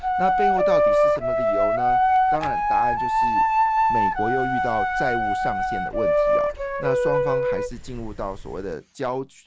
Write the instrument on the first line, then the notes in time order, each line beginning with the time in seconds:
flute
0.00 F#5
0.58 D5
1.20 E5
1.77 F#5
2.39 G#5
2.95 A5
4.13 F#5
5.92 D5
6.56 C#5
6.82 B4